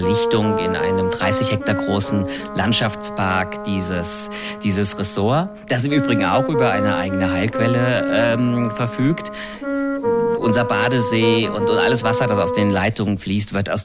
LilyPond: \new Staff \with { instrumentName = "bassoon" } { \time 4/4 \tempo 4 = 150 ais4 a4 ais4 c'4 | cis'4 cis4 gis2~ | gis1~ | gis2~ gis8. cis'4 c'16~ |
c'16 ais8 c'4 cis'4 c'4 cis'16~ | cis'8. gis2.~ gis16 | cis'4 ais4 b2 | ais8 gis8 ais4 b2 | }